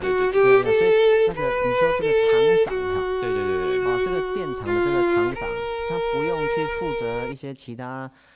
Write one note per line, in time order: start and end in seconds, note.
0.02 0.32 F#4
0.32 0.64 G4
0.64 1.31 A4
1.35 2.00 B4
2.00 2.67 A4
2.69 4.65 F#4
4.65 5.32 F4
5.35 7.32 A#4